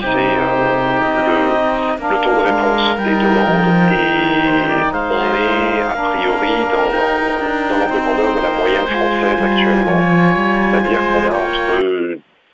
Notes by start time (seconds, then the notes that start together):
0.00 C3 D#4 G4 C5
0.99 C4 D#5
1.98 A#3 D4 A#4 F5
2.48 G#3
2.97 G3 D#4 G5
3.47 F3
3.95 D#3
4.44 C5
4.68 D5
4.91 G#3 C5 F5
5.92 A#3 D4 A#4
6.90 D#4 G5
7.39 D4
7.88 C4 C5
8.37 A#3
8.86 G#3 F4 G#5
9.39 G3
9.86 F3 C#5
10.35 G3
10.82 G#3 C5
11.31 A#3 C#5 G5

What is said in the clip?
c'est euh, le, le, taux de réponse des demandes et on est a priori dans, dans, dans l'ordre de grandeur de la moyenne française actuellement. C'est-à-dire qu'on a entre